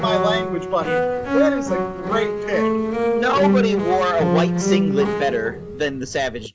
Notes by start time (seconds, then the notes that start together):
0.00 F#3
0.84 B3
1.25 C#4
1.66 F#3
2.10 G#3
2.52 A3
2.92 A#3
3.37 G3
3.77 G#3
4.19 F3
4.60 G3
5.03 G#3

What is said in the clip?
my language, buddy. That is a great pick. Nobody wore a white singlet better than the Savage